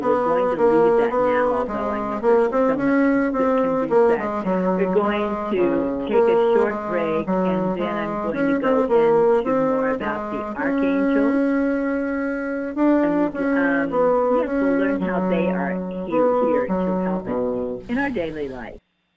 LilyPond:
\new Staff \with { instrumentName = "bassoon" } { \time 4/4 \tempo 4 = 108 b4 ais4 b4 gis4 | ais8 c'8 cis'4 c'4 ais8 gis8 | fis4 gis4 cis4 ais4 | gis4 fis4 gis4 cis'8 c'8 |
ais4 c'4 gis4 cis'4~ | cis'2. d'4 | cis'4 b4 cis'4 fis4~ | fis4 b4 fis4 b,4 | }